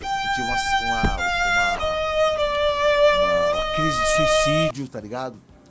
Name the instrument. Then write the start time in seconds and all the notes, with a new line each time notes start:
violin
0.02 G5
1.17 F5
1.79 D#5
2.37 D5
3.53 D#5